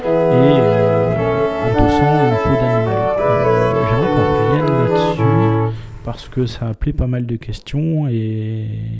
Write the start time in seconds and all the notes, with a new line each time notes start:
0.00 E3 B3 G#4 E5
1.15 A3 C#4 A4
1.73 D4 F#5
2.28 C#4 E4 E5
2.85 F#3 F#4 D5
3.17 G#3 E4 B4
3.41 A3 C#5
3.73 A4
4.01 D3 F#4 B4
4.60 E3 E4 G#4
4.88 D4
5.15 A2 C#4 E4 A4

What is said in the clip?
et euh, endossant une peau d'animal. Euh, j'aimerais qu'on revienne là-dessus parce que ça a appelé pas mal de questions et,